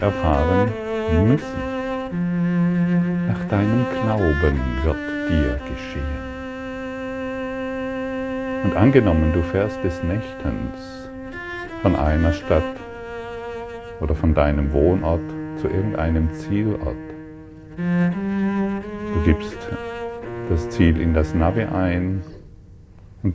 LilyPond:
\new Staff \with { instrumentName = "cello" } { \time 4/4 \tempo 4 = 86 c'8 b8 a4 c'4 f4~ | f4 c'4 f'8 e'8 d'4 | c'1~ | c'1~ |
c'16 f'8 e'8 d'8 c'8 ais4.~ ais16~ | ais16 dis2.~ dis8.~ | dis4. f8 g4 gis4 | ais4 ais,4 dis2 | }